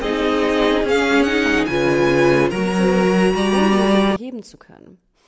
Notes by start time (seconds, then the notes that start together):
0.00 C4 D#4 G#4 D#5
0.83 C#4 F5
1.23 D#4 F#5
1.65 C#3 F4 B4 G#5
2.49 F#3 F#4 A#4 A#5
3.34 G3 D5